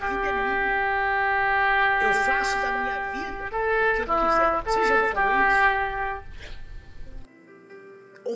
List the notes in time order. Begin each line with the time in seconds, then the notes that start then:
0.00 G4
3.51 A4
4.07 E4
4.66 A4
5.15 G4